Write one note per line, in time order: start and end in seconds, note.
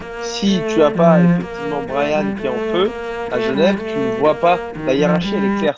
0.00 0.47 A#3
0.48 0.94 A3
0.94 1.41 F3
1.41 1.88 A#3
1.89 2.13 A3
2.13 2.37 G3
2.38 2.85 A3
2.85 3.31 A#3
3.31 3.53 A3
3.53 3.77 G3
3.77 4.24 A3
4.27 4.74 A#3
4.76 4.98 D#3
4.98 5.21 F3
5.23 5.68 G3